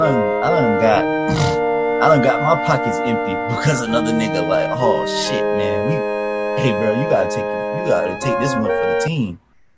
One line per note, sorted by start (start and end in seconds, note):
0.00 0.45 G#3
0.00 0.47 D#4
0.00 0.46 C5
0.00 0.91 F5
0.45 0.91 A#3
0.45 0.94 D4
0.45 5.23 A#4
0.91 1.37 D#3
0.91 1.38 D#4
0.91 1.36 G5
1.36 3.87 A#3
1.36 3.88 D4
1.36 3.85 F5
3.85 4.79 D#3
3.85 8.20 D#4
3.85 4.76 G5
4.78 5.24 G3
4.78 5.23 A#5
5.23 8.20 G#3
5.23 8.19 C5
5.23 8.64 G#5
8.19 8.42 C#4
8.19 8.63 F4
8.19 9.08 C#5
8.42 8.64 C4
8.63 9.08 A#3
8.63 9.08 A#4
8.63 9.08 G5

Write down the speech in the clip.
don't I don't got I don't got my pockets empty because another nigga like, oh shit, man, we hey bro, you gotta take it you gotta take this one for the team.